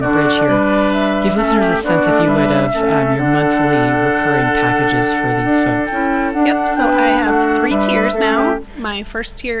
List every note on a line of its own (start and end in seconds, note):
0.00 0.47 D3
0.00 1.33 D4
0.00 0.46 F#4
0.00 0.90 D5
0.47 1.37 G3
0.47 1.36 B4
0.92 1.82 E5
1.33 1.83 A3
1.33 1.78 C#4
1.33 1.59 A4
1.60 1.82 G4
1.83 2.05 B3
1.83 2.72 D4
1.83 2.23 F#4
1.83 2.28 D5
2.05 2.25 A3
2.23 2.70 G3
2.23 2.68 B4
2.23 3.16 E5
2.72 3.16 A3
2.72 3.17 C#4
2.72 6.79 A4
3.16 5.42 D3
3.16 5.87 D4
3.16 5.86 F#5
5.44 5.89 D4
5.86 6.34 C#4
5.86 6.34 E4
5.86 6.31 G5
6.32 6.77 D4
6.32 8.14 D4
6.32 6.75 F#5
6.75 7.22 B3
6.75 7.24 B4
6.75 7.20 G5
7.23 7.68 A3
7.23 7.69 F#4
7.23 7.69 F#5
7.69 8.12 G3
7.69 8.14 B4
7.69 8.60 E5
8.12 8.57 A3
8.12 8.60 C#4
8.12 8.36 A4
8.36 8.59 G4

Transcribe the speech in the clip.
the bridge here. Give listeners a sense, if you would, of um, your monthly recurring packages for these folks. Yep. So I have three tiers now. My first tier